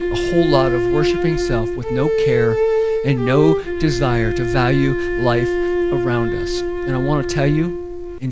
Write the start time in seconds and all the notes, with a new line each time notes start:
0.00 F4
1.83 A4
3.17 G4
3.64 F4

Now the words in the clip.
a whole lot of worshiping self with no care and no desire to value life around us. And I want to tell you, in